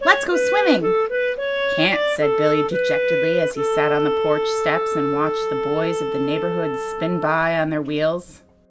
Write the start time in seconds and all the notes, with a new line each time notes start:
0.00 C#5
0.31 B4
0.81 A4
1.09 B4
1.37 C#5
1.91 D5
2.19 A4
2.71 B4
3.55 A4